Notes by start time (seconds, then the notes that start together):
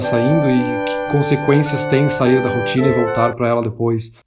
0.00 B3 D4 D5 G5
0.28 C4
0.54 D4 B4
1.06 D3 A4
1.39 B4
1.65 C5 F#5
2.23 G3 B4 G5
2.77 A3 A4 C5 E5
3.06 F#5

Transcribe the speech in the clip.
saindo e que consequências tem sair da rotina e voltar para ela depois.